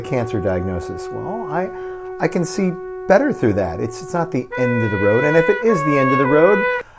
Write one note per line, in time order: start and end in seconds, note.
0.00 4.51 F#4
4.51 5.64 B4
5.67 6.24 C#5
6.24 6.81 B4